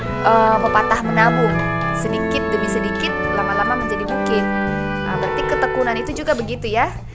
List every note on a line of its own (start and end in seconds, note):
0.00 0.54 G#3
0.00 1.02 B3
0.00 0.50 B4
0.00 0.50 E5
0.50 1.04 F#3
0.50 1.01 A4
0.50 1.01 D5
1.02 2.05 E3
1.02 3.06 E4
1.02 2.06 G#4
1.02 1.53 E5
1.53 2.03 D5
2.03 2.56 A3
2.03 4.06 A4
2.03 3.04 C#5
2.56 3.06 G3
3.06 4.08 F#3
3.06 5.11 D4
3.06 4.07 D5
4.06 5.10 G3
4.06 5.08 G4
4.06 6.12 B4
5.10 6.13 D#3
5.10 6.12 F#4
5.10 6.12 A4